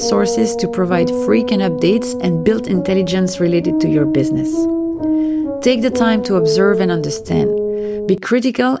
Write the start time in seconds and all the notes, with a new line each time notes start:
0.00 A#3
0.89 B3
2.74 C#4
3.62 D#4
4.51 E4
4.99 D#4
5.43 C#4
5.91 B3
6.35 A3
7.27 G#3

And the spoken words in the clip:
sources to provide frequent updates and build intelligence related to your business. Take the time to observe and understand. Be critical